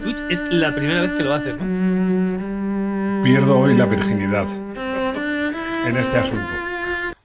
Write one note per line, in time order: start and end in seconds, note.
0.00 1.58 D4
1.59 2.38 F#3
2.38 4.75 G3
4.75 5.14 C4
5.14 5.53 D4
5.53 5.91 E4
5.91 6.31 C4
6.35 7.13 F4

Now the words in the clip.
Twitch es la primera vez que lo haces, ¿no? Pierdo hoy la virginidad en este asunto.